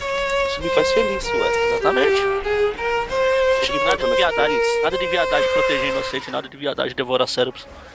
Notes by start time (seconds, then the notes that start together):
0.00 C#5
0.61 C5
1.22 A#4
1.80 G4
2.43 G#4
2.77 A#4
3.09 C5
3.67 C#5
3.99 C5
4.28 A#4
4.90 C5